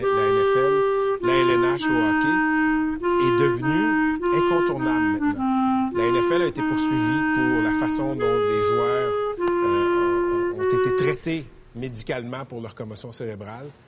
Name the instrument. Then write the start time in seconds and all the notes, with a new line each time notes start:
clarinet
0.00 G4
1.20 F4
1.78 D#4
3.00 F4
3.58 D#4
4.19 F4
4.75 D#4
5.18 D4
5.35 C4
5.91 F4
6.55 D#4
8.16 G#4
9.37 F4
10.55 F#4